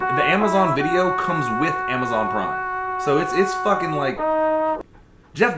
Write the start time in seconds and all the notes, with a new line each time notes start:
0.00 F#4
0.40 E4
0.79 F#4
4.18 D#4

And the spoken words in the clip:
the Amazon Video comes with Amazon Prime, so it's it's fucking like Jeff